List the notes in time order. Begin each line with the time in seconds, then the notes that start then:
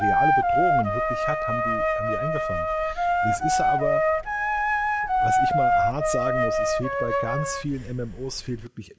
0.00 G5
0.42 F5
0.83 D#5
2.95 F5
3.38 F#5
3.78 D#5
4.25 G#5
5.07 F#5
5.50 F5
5.97 D#5
6.81 C#5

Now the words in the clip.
reale Bedrohungen wirklich hat, haben die, haben die eingefangen. Es ist aber, was ich mal hart sagen muss, es fehlt bei ganz vielen MMOs, fehlt wirklich,